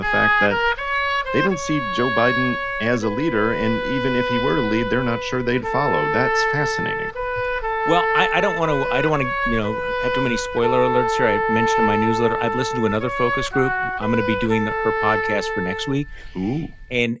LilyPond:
\new Staff \with { instrumentName = "oboe" } { \time 4/4 \tempo 4 = 120 gis'4 ais'8 cis''4 c''8 cis''4~ | cis''2 b'2~ | b'2.~ b'16 a'8.~ | a'2~ a'16 b'4 a'8.~ |
a'4~ a'16 b'4 cis''4 b'8.~ | b'4~ b'16 a'2~ a'8.~ | a'2 cis''4 fis'4 | b'4 a'2. | }